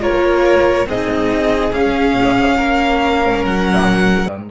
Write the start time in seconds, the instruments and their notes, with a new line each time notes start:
0.00 cello A#3, viola F4, violin A#4 C#5
0.86 cello C4, viola D#4, violin G#4 D#5
1.72 cello C#4, viola C#4, violin F5
2.56 cello A#3, violin A#4
3.44 cello F#3, violin F#5